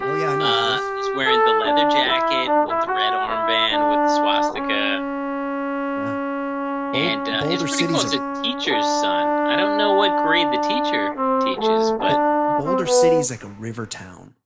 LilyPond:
\new Staff \with { instrumentName = "trombone" } { \time 4/4 \tempo 4 = 145 g'2. a'4 | d'4 e'4 d'8 e'8 fis'4 | e'4 d'2 cis'4~ | cis'1~ |
cis'1~ | cis'4 d'2.~ | d'2. c'4 | a4 d'4. c'8 b4 | }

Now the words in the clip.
Oh yeah, I know. Uh, he's wearing the leather jacket with Yeah. the red armband with the swastika, yeah. And uh, Boulder it's pretty City's cool. It's a teacher's son. I don't know what grade the teacher teaches, but Boulder City is like a river town.